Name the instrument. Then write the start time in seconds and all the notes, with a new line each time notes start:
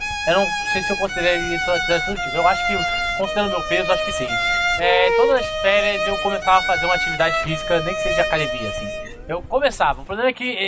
violin
0.00 G#5
1.08 F#5
2.16 F5
3.23 D#5
4.27 F5
4.81 A#4
5.36 D#5
6.41 F#5
7.19 E5
7.47 D#5